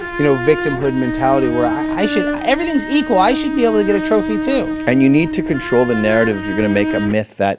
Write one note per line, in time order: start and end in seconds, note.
0.00 0.79 F4
0.83 1.98 D#4
1.98 2.37 D4
2.37 5.53 D#4
5.53 6.31 F4
6.31 7.09 D#4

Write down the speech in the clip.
you know, victimhood mentality where I, I should everything's equal. I should be able to get a trophy too. And you need to control the narrative if you're going to make a myth that